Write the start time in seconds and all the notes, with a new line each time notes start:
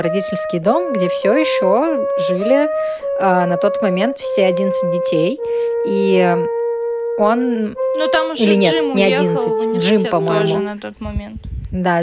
0.00 D#5
0.63 C#5
1.21 C5
1.83 C#5
2.39 D#5
2.99 C#5
4.20 C5
5.38 A#4
7.74 C5
8.35 A#4
8.94 A4
10.13 G4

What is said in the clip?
родительский дом, где все еще жили э, на тот момент все 11 детей. И он... Ну там уже Или нет, Джим не 11, Джим, по-моему. тоже на тот момент. Да,